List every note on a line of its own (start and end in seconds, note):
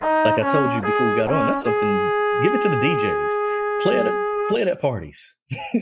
0.02 0.41 D#4
0.41 0.82 C#4
0.83 1.24 G#4
1.29 1.64 C#4
1.64 4.56 G#4